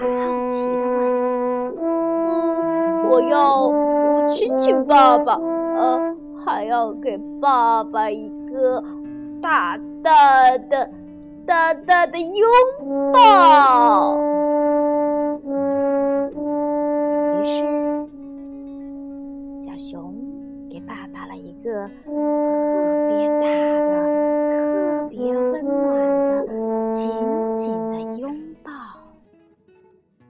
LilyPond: \new Staff \with { instrumentName = "horn" } { \time 4/4 \tempo 4 = 68 b2 e'2 | d'4 c'8 d'8 e'4 d'4~ | d'1~ | d'2~ d'8 cis'4 d'8~ |
d'4. cis'4 d'4.~ | d'8 cis'2.~ cis'8~ | cis'4 d'2.~ | d'8 b8 cis'4 a2 | }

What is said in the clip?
好奇的问：“嗯，我要亲亲爸爸，呃，还要给爸爸一个大大的、大大的拥抱。”于是，小熊给爸爸了一个特别大的、特别温暖的、紧紧的拥抱。